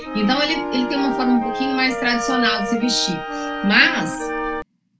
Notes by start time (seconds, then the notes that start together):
0.00 C4 D#4 D#5 G#5
0.46 D4 F4 A#4
0.93 D#4 G4 G5
1.39 G#4 C5
1.84 A#3 A#4 D5 F5
2.78 D#4 D#5 G5
3.27 D4
3.73 C4 D#4
4.17 A#3 D5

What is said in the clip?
Então, ele, ele tem uma forma um pouquinho mais tradicional de se vestir. Mas,